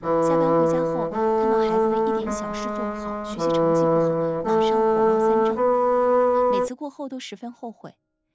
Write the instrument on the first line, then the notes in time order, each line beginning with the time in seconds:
bassoon
0.02 E3
1.10 A3
2.25 G#3
3.36 E3
4.43 A3
5.55 B3